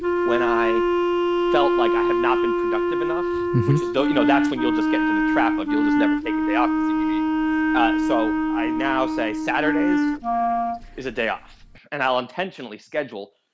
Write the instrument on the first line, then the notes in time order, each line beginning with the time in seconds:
clarinet
0.00 F4
3.96 D4
4.54 D#4
5.63 D4
6.21 D#4
9.59 D4
10.21 A#3